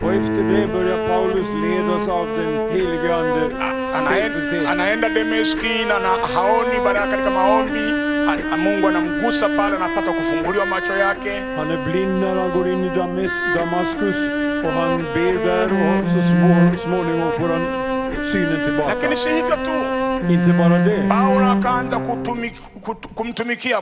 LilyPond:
\new Staff \with { instrumentName = "cello" } { \time 4/4 \tempo 4 = 86 a,4 a4 gis4 a4 | b4 c'4 d'4 dis'4 | ais4 b4 c'4 d'4 | dis'4 d'4 e'4 f'4 |
c'2. f'8 e'8 | d'4 c'8 ais8 a8 g8 f4 | ais4 c'4 d'4 b4 | c'4 f4 g4 c4 | }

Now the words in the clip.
Och efter det börjar Paulus ledas av den helige Ande steg för steg. anaenda Dameski na na haoni, baadaye katika maombi Mungu anamgusa pale, anapata kufunguliwa macho yake. Han är blind när han går in i Damas- Damaskus och han ber där och så små, småningom får han synen tillbaka. Lakini si hivyo tu, Inte bara det. Paulo akaanza kut- kumtumikia